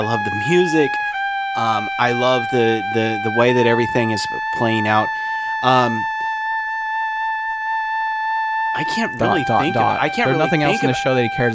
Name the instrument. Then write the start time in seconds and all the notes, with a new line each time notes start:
trumpet
0.00 G#5
1.13 G5
3.46 A5
9.22 G5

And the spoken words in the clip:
love the music. Um, I love the the the way that everything is playing out. Um, I can't really dot, think. dot. Of, I can't There's really nothing else in the show that he cares